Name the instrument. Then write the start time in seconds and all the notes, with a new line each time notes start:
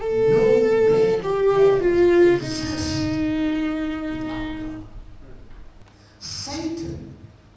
viola
0.00 A4
1.23 G4
1.81 F4
2.41 D#4